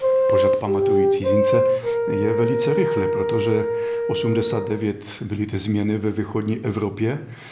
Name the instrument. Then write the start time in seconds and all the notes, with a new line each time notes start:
horn
0.00 C5
0.64 G4
1.22 C5
1.83 A#4